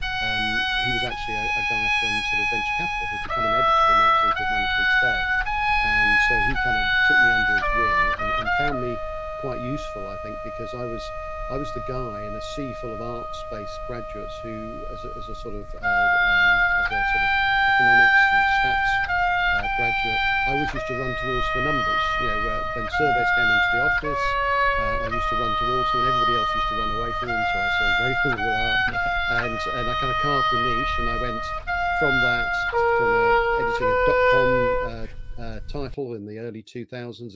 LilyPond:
\new Staff \with { instrumentName = "oboe" } { \time 4/4 \tempo 4 = 55 fis''4 gis''2 e''4 | fis''4 gis''4 fis''4 d''8 dis''16 f''16 | dis''1~ | dis''2~ dis''8 f''4 g''8~ |
g''4. f''8 g''4 dis''4~ | dis''4 f''4 cis''4 dis''4~ | dis''4 f''4 fis''8 f''8 dis''4~ | dis''4 f''4 ais'4 b'4 | }